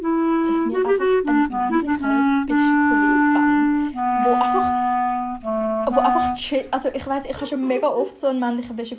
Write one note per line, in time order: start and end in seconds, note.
0.00 0.71 E4
0.71 0.84 F#4
0.85 0.97 G4
0.97 1.22 F#4
1.23 1.47 D4
1.48 1.69 B3
1.69 1.82 E4
1.84 1.96 D4
1.98 2.46 C#4
2.46 3.92 D4
3.92 5.40 B3
5.41 5.88 A3
5.88 6.37 B3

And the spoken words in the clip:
dass wir einfach einen männlichen besten Kollegen wollen, wo einfach wo einfach chill, also ich weiß ich habe schon mega oft so einen männlichen besten